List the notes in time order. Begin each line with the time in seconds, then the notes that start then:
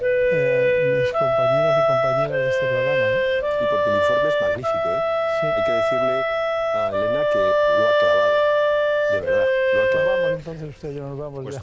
0.00 B4
1.12 E5
2.29 C5
3.41 D5
4.62 E5
6.91 D5
9.23 C5